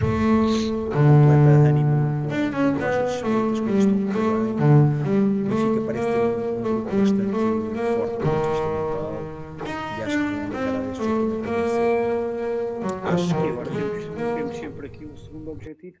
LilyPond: \new Staff \with { instrumentName = "double bass" } { \time 4/4 \tempo 4 = 131 a2 d2~ | d4 d'8 cis'8 b4 a4 | g4 a4 d4 g4 | a4 ais4. a8 g4 |
a4 ais4 dis2~ | dis4 dis'4 d'4 c'4 | a4 ais2. | fis8 f8 dis4 gis4 ais4 | }